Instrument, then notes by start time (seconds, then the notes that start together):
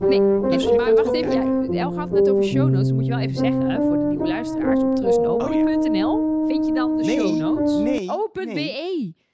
tuba
0.00 G3
0.43 C4
0.64 A#3
0.84 A3
1.04 B3
1.27 C4
1.68 F3
2.11 G3
2.51 C3
3.36 C4
3.75 D4
4.20 D#4
4.63 C4
5.03 A#3
5.45 D#4
7.56 D4